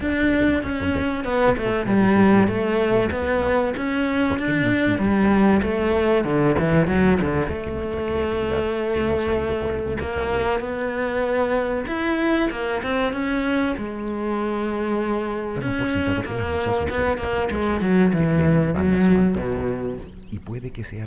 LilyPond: \new Staff \with { instrumentName = "cello" } { \time 4/4 \tempo 4 = 96 d'4 cis'4 b8 a8 g4 | a4 b4 cis'4 d'4 | g4 a4 d8 e8 fis8 d8 | a1 |
ais4 b2 e'4 | ais8 c'8 cis'4 gis2~ | gis4 cis'4 ais4 b8 ais8 | gis8 fis8 e4 fis4 b,4 | }